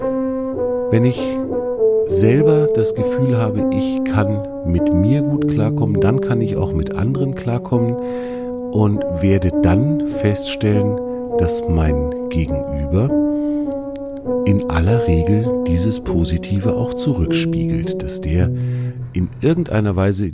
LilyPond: \new Staff \with { instrumentName = "tuba" } { \time 4/4 \tempo 4 = 101 c'4 b4 c'8 b8 a8 g8 | a4 b4 c'4 cis'4 | d'4 d4 g2 | fis4 b2 cis'4 |
d'4 cis'4 b4 ais4 | b4 cis'4 d'4 cis'4 | b4 ais4 b4 fis4 | b4 e4 fis4 b,4 | }